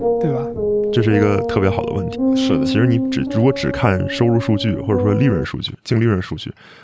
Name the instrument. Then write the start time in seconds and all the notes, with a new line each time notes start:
tuba
0.00 A#3
0.55 G#3
1.10 A#3
2.17 C4
3.26 C#4
4.90 B3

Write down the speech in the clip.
对吧？这是一个特别好的问题。是的，其实你只如果只看收入数据或者说利润数据、净利润数据，